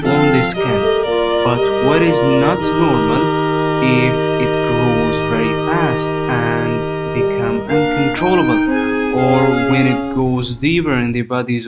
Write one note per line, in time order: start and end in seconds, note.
0.00 0.55 F3
0.00 0.52 C4
0.00 0.51 A4
0.00 0.53 F5
0.53 0.80 G3
0.53 1.07 G4
0.53 8.68 A#4
0.53 1.03 D#5
0.81 1.05 A3
1.03 1.55 A#3
1.03 1.58 F4
1.03 1.54 D5
1.54 1.80 G3
1.54 2.06 G4
1.54 2.05 D#5
1.80 2.05 G#3
2.05 2.56 A#3
2.05 2.57 F4
2.05 2.56 D5
2.57 7.14 D#3
2.57 7.66 G4
2.57 7.68 D#5
7.14 7.65 G3
7.66 8.16 A#3
7.66 8.17 D4
7.66 8.17 F5
8.16 8.66 D#4
8.16 9.19 D#4
8.16 8.68 G5
8.66 9.17 C4
8.66 10.21 G#4
8.66 9.17 G#5
9.17 10.21 C#4
9.17 10.22 C#4
9.17 10.18 F5